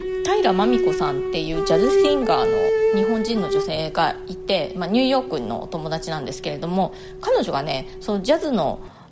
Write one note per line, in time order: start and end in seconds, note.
0.00 1.47 F#4
1.53 2.22 G4
2.22 3.33 A4
3.34 3.70 G4
3.70 8.88 F#4